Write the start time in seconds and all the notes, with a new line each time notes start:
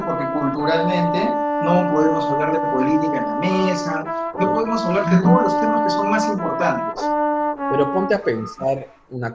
0.00 E4
0.59 D4
4.05 E4
4.36 D4
4.64 E4
5.24 D4
6.38 E4
7.00 D4
7.56 C#4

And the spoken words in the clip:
porque culturalmente no podemos hablar de política en la mesa, no podemos hablar de todos los temas que son más importantes. Pero ponte a pensar una